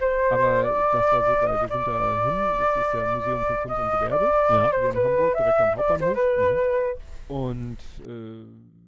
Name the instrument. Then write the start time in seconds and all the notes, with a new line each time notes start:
flute
0.00 C5
0.63 D5
1.46 D#5
1.69 D5
3.67 D#5
4.10 D5
4.71 C5
4.94 B4
5.34 E5
5.77 D5
6.00 C5
6.14 B4